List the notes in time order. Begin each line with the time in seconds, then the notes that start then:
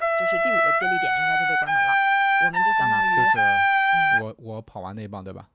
0.00 E5
0.80 F#5
1.66 G5
2.53 A5
3.36 G5